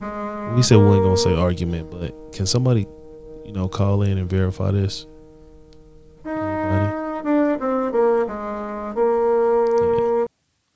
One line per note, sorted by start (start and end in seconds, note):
0.00 0.68 G#3
0.69 1.37 A#3
1.37 6.24 D#3
6.24 7.24 D#4
7.24 7.58 D4
7.59 7.92 C4
7.92 8.26 A#3
8.27 8.94 G#3
8.94 10.27 A#3